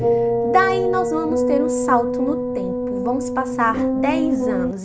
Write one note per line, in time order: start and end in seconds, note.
0.00 1.28 A#3
1.28 3.73 B3
3.74 4.39 C4
4.39 4.71 B3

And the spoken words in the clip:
Daí nós vamos ter um salto no tempo. Vamos passar 10 anos.